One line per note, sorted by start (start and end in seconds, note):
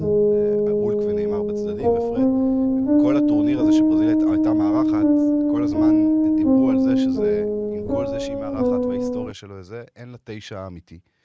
0.00 1.79 G#3
1.82 2.15 A#3
2.15 2.86 C4
2.86 3.57 D4
3.58 5.01 D#4
5.01 5.72 D4
5.74 6.44 D#4
6.44 7.15 C4
7.15 7.86 G#3
7.88 8.57 C#4
8.57 9.29 B3